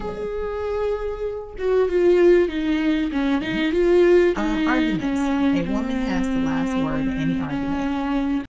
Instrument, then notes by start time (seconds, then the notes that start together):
viola
0.00 G#4
1.58 F#4
1.88 F4
2.48 D#4
3.11 C#4
3.41 D#4
3.72 F4
4.36 D#4
4.99 C#4
5.65 C4
7.49 C#4